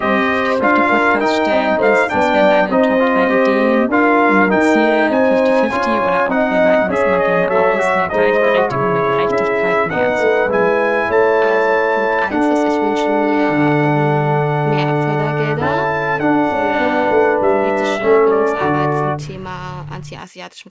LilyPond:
<<
  \new Staff \with { instrumentName = "trumpet" } { \time 4/4 \tempo 4 = 100 dis''4 f''4 g''4 f''8 g''8~ | g''8 dis''2 f''4 g''8~ | g''8 gis''2 fis''4 e''8 | dis''8 e''4 dis''4 cis''4 e''8~ |
e''8 fis''4 gis''4 a''4.~ | a''8 fis''2.~ fis''8~ | fis''2 a''4 fis''4~ | fis''4 e''4. d''4. | }
  \new Staff \with { instrumentName = "horn" } { \time 4/4 c''4. ais'4 dis''8 c''8 d''8~ | d''8 c''2 ais'4.~ | ais'8 c''4 cis''4 dis''4 cis''8~ | cis''4. c''4 gis'4.~ |
gis'8 b'2 cis''4.~ | cis''8 a'2.~ a'8~ | a'1 | b'2 a'2 | }
  \new Staff \with { instrumentName = "trombone" } { \time 4/4 g'4 f'4 dis'4. d'8~ | d'8 dis'8 f'8 g'4 f'4 dis'8~ | dis'4. f'4 dis'4 gis'8~ | gis'8 a'8 fis'8 dis'8 e'16 fis'16 e'4.~ |
e'8 dis'4 e'2~ e'8~ | e'8 d'2.~ d'8~ | d'2 e'4 d'4~ | d'2 cis'4 fis'4 | }
  \new Staff \with { instrumentName = "tuba" } { \time 4/4 c'4 d'4 dis'8 c'8 a8 b8~ | b8 c'2 d'4 dis'8~ | dis'8 c'4 cis'4 c'4 cis'8~ | cis'8 fis4 gis4 cis4 cis'8~ |
cis'8 b8 a8 gis4 a4.~ | a8 d'2 d4.~ | d2 cis'4 d'8 cis'8 | b8 a8 g4 a4 d4 | }
>>